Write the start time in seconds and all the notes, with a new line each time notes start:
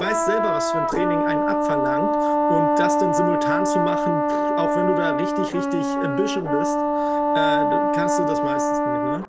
0.00 E4
0.95 D4
5.51 C#4
6.44 D4